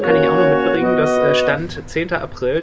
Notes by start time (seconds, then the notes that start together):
0.00 A#3 C#4 F#4 C#5
0.79 B3 D#5